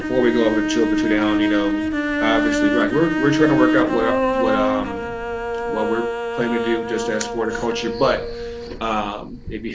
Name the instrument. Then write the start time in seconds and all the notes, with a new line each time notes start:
cello
0.00 D#4
1.92 D4
2.89 D#4
3.87 C4
4.83 A#3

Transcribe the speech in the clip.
before we go over to up two down, you know, obviously, right, we're we're trying to work out what what um what we're planning to do just as for the culture. But um, if you